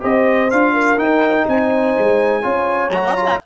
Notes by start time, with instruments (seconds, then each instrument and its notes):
0.00 tuba C4, trombone G4, horn C5, trumpet D#5
0.50 tuba D4, trombone F4, trumpet F5
0.72 horn A#4
0.97 trombone D#4, tuba D#4, trumpet G5
1.47 tuba C4, horn C5, trumpet G#5
1.98 tuba G#3
2.42 tuba C#4, trombone F4, horn C#5
2.89 tuba F#3, trombone F#4, trumpet A#5
3.16 trombone F4